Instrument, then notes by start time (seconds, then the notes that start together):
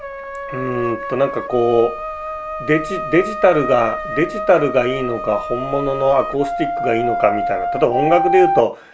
flute
0.00 C#5
1.48 D#5
6.36 F5
7.89 G5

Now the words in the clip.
うんと、なんかこう、デジデジタルが、デジタルがいいのか、本物のアコースティックがいいのかみたいな、例えば音楽で言うと、